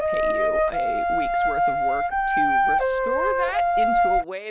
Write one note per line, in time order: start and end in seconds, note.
0.00 0.71 D#5
0.72 2.10 F5
2.10 2.79 G5
2.79 3.50 C5
3.52 4.23 F5